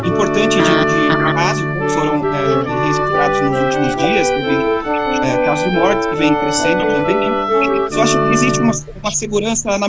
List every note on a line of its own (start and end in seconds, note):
0.00 1.77 D3
0.00 1.76 A3
0.00 1.75 F#4
0.00 2.21 D5
1.76 2.20 F#3
1.76 2.42 D4
1.76 2.20 A4
2.20 2.43 G3
2.20 2.63 G4
2.20 2.65 E5
2.43 2.65 A3
2.43 2.65 C#4
2.65 3.08 D3
2.65 3.08 D4
2.65 3.11 F#4
2.65 3.51 D5
3.08 3.52 G3
3.08 4.41 G4
3.08 3.51 B4
3.51 3.73 C4
3.51 3.95 C5
3.51 3.73 E5
3.73 3.95 D4
3.73 3.96 F#5
3.95 4.17 E4
3.95 4.40 B4
3.95 4.84 G5
4.20 4.41 B3
4.40 4.63 C4
4.40 4.84 E4
4.40 5.27 A4
4.64 4.85 A3
4.84 5.71 D4
4.84 5.04 D4
4.84 5.27 F#5
5.04 5.26 C4
5.27 5.73 B3
5.27 5.71 B4
5.27 6.15 G5
5.71 6.16 C#4
5.71 6.16 E4
5.71 6.59 A4
6.16 6.34 D4
6.16 7.49 D4
6.16 7.03 F#5
6.34 6.56 C#4
6.58 6.79 B3
6.58 7.47 B4
6.79 7.01 A3
7.03 7.48 G3
7.03 7.90 E5
7.47 7.90 A3
7.47 7.88 C#4
7.47 7.66 A4
7.66 7.88 G4
7.88 8.78 D3
7.88 8.76 A3
7.88 8.77 F#4
7.88 8.78 D5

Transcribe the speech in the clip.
importante de, de casos né, que foram é, registrados nos últimos dias, teve é, casos de mortes que vem crescendo também, né? Você acha que existe uma, uma segurança na